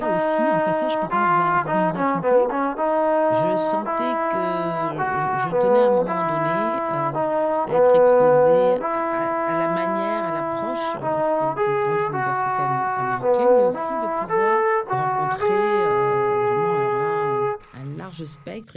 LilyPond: \new Staff \with { instrumentName = "trombone" } { \time 4/4 \tempo 4 = 109 dis'2 f'4 dis'8 cis'8 | b8 cis'8 dis'2 e'4~ | e'4 fis'4 b4 e'4~ | e'4 dis'4 b2 |
e'1 | dis'4 gis'4 fis'2 | b4 e'4 a'4 fis'4 | gis'1 | }